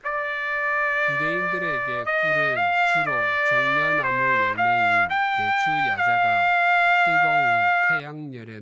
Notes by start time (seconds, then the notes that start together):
0.04 D5
2.05 D#5
2.56 F5
3.06 D5
4.03 C5
4.57 F5
5.09 G5
5.97 F5